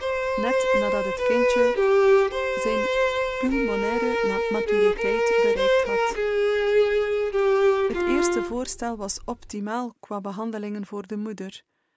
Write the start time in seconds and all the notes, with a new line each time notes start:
0.00 C5
1.18 B4
1.76 G4
2.31 C5
3.51 A#4
4.66 G#4
4.97 A#4
5.56 C5
5.84 A#4
6.16 G#4
7.32 G4
7.94 F4